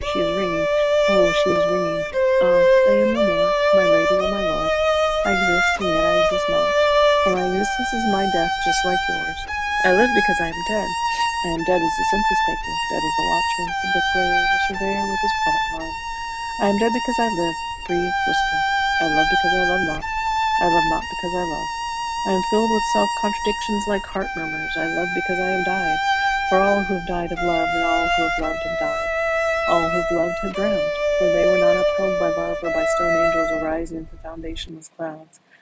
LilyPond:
\new Staff \with { instrumentName = "violin" } { \time 4/4 \tempo 4 = 57 d''2 c''4 d''4 | dis''4 f''8 dis''8 d''4 g''4~ | g''4 gis''4 ais''4 a''4 | ais''4 g''4 a''4 ais''4~ |
ais''4 g''2 a''4 | ais''2. g''4~ | g''2 f''4 e''4~ | e''4 d''2 e''4 | }